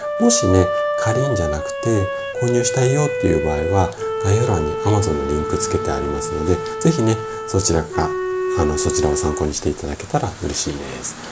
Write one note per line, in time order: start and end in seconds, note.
0.00 1.56 D5
1.56 2.34 C#5
2.34 3.92 B4
3.97 7.90 A4
7.90 9.48 F#4